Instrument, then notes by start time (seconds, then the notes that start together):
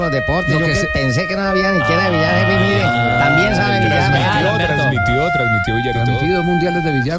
trumpet
0.00 D#5
1.42 D5
2.10 D#5
2.81 F5
3.49 G5
4.22 G#5
4.95 F5
5.65 G5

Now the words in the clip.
los deportes. lo Yo que se- pensé que no había ni que era billar, y mire, también sabe billar. Transmitió, transmitió, transmitió billar y todo. Transmitidos mundiales de billar.